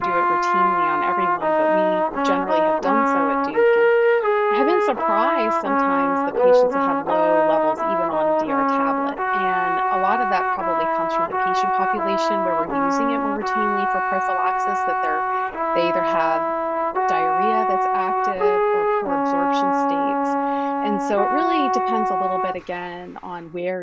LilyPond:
\new Staff \with { instrumentName = "trombone" } { \time 4/4 \tempo 4 = 85 f'2 dis'4 cis'8 dis'8 | cis'4 ais'4 gis'4 e'4 | cis'4 b8 cis'8 dis'4 e'8 dis'8 | cis'4 fis'2 e'4 |
fis'4 e'4 cis'4 fis'4~ | fis'2 e'2 | fis'2 gis'4 cis'4~ | cis'2 fis'2 | }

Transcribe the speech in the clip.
do it routinely on everyone, but we generally have done so at Duke. And I have been surprised sometimes the patients that have low levels, even on a DR tablet. And a lot of that probably comes from the patient population where we're using it more routinely for prophylaxis, that they're they either have diarrhea that's active or poor absorption states. And so it really depends a little bit again on where